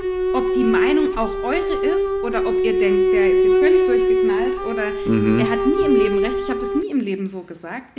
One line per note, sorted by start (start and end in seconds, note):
0.00 1.13 F#4
1.20 2.31 G4
2.31 4.56 F#4
4.56 6.82 G4